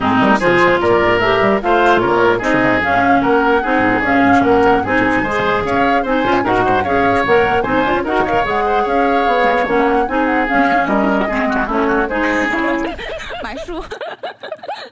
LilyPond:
<<
  \new Staff \with { instrumentName = "flute" } { \time 4/4 \tempo 4 = 149 gis'8 ais'8 c''4 d''4 e''4 | f''4 cis''4 dis''4 f''4 | fis''2 f''4 fis''4 | gis''2 f''4 gis''4 |
fis''4 f''4 fis''4 gis''4 | fis''8 f''8 fis''4 f''2 | fis''4 gis''8 fis''8 f''4 dis''4~ | dis''4 cis''4 c''4 cis''4 | }
  \new Staff \with { instrumentName = "oboe" } { \time 4/4 dis'4 gis'4 ais'2 | c''4 ais'4 gis'2 | ais'4 gis'2 ais'4 | gis'4 c''4 cis''4 c''4 |
ais'8 c''8 cis''2 c''4 | ais'8 cis''4 c''8 cis''2~ | cis''4 gis'2 ais'4 | gis'8 fis'8 e'8 fis'8 gis'2 | }
  \new Staff \with { instrumentName = "clarinet" } { \time 4/4 c'4 f'2 g'4 | f'2 dis'4 cis'4~ | cis'4 dis'4 cis'2 | dis'4 gis'2 dis'8 f'8 |
fis'4 gis'4 ais'4 dis'8 f'8 | fis'8 ais'8 gis'2. | cis'4 dis'4 cis'2 | c'4 cis'4 dis'4 e'4 | }
  \new Staff \with { instrumentName = "bassoon" } { \time 4/4 gis8 g8 f4 ais4 a8 g8 | a4 ais4 c'4 cis'4 | ais4 c'4 cis'4 ais4 | c'4 gis4 cis'4 c'8 cis'8 |
dis'4 cis'4 ais4 c'8 d'16 cis'16 | dis'4 gis4 cis'4 b4 | ais4 c'4 cis'4 g4 | gis4 a4 gis4 cis4 | }
>>